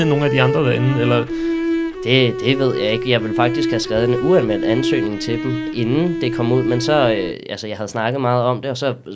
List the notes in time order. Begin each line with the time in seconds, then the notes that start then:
0.00 A4
0.61 D4
1.28 E4
1.93 F#4
3.19 E4
3.84 F#4
4.46 E4
5.10 D#4
5.76 E4